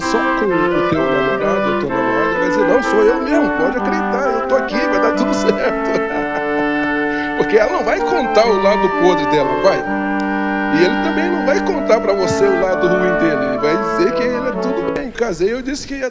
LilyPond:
<<
  \new Staff \with { instrumentName = "flute" } { \time 4/4 \tempo 4 = 128 c''4. d''8 e''4 d''4 | c''4 b'4 a'2 | g'2 d''4 e''4~ | e''4 fis''2.~ |
fis''4 g''4 ais''4 a''4~ | a''8 g''2.~ g''8~ | g''4 e''2 d''4~ | d''4 cis''4 b'4 a'4 | }
  \new Staff \with { instrumentName = "oboe" } { \time 4/4 g'4 a'8 b'8 c''4 b'4 | a'4. g'4 fis'16 e'16 fis'4 | d'4 e'8 fis'8 g'4 b'4 | a'1~ |
a'4 ais'8 c''8 d''2 | c''4 ais'2.~ | ais'2 a'8 g'8 fis'4~ | fis'4 e'4. d'8 cis'4 | }
  \new Staff \with { instrumentName = "clarinet" } { \time 4/4 e'4 f'4 g'4. f'8 | e'4 d'4 e'4 d'8 c'8 | b4 c'8 a8 d'2 | cis'4 d'2.~ |
d'2 g'2 | fis'4 d'2.~ | d'2 cis'4 a4~ | a2 gis4 a8 cis'8 | }
  \new Staff \with { instrumentName = "bassoon" } { \time 4/4 c'4 f4 c4 g4 | a4 b4 c'4 d'4 | g4 c'4 b4 g4 | a4 d2. |
d'4 ais8 a8 g4 d'4 | d4 g2.~ | g2 a4 d4~ | d4 a4 e4 fis8 e8 | }
>>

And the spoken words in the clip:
só com o teu namorado ou a tua namorada, ela vai dizer: Não, sou eu mesmo, pode acreditar, eu estou aqui, vai dar tudo certo. Porque ela não vai contar o lado podre dela, vai. E ele também não vai contar para você o lado ruim dele, ele vai dizer que ele é tudo bem. Casei, eu disse que ia